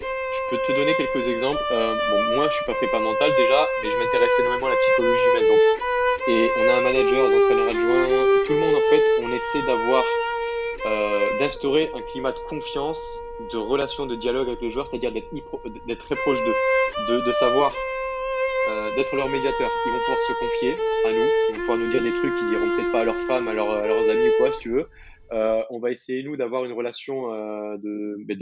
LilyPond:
\new Staff \with { instrumentName = "violin" } { \time 4/4 \tempo 4 = 78 c''2 d''4. c''8~ | c''4 b'4 c''8 b'8 a'8 b'8 | c''4 g'4 f'8 g'8 a'4 | ais'2 c''4 ais'4~ |
ais'1~ | ais'4 c''4 d''4 c''4~ | c''4 ais'2 a'4 | f'2. a'4 | }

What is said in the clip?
je peux te donner quelques exemples. bon, moi, je suis pas prépa mental déjà, mais je m'intéresse énormément à la psychologie humaine. Donc, et on a un manager, des entraîneurs adjoints, tout le monde en fait, on essaie d'avoir, d'instaurer un climat de confiance, de relation, de dialogue avec les joueurs, c'est-à-dire d'être très proche d'eux, de, de savoir euh, d'être leur médiateur. Ils vont pouvoir se confier à nous, ils vont pouvoir nous dire des trucs qu'ils diront peut-être pas à leurs femmes, à, leurs amis ou quoi, si tu veux. Euh, on va essayer, nous, d'avoir une relation euh, de,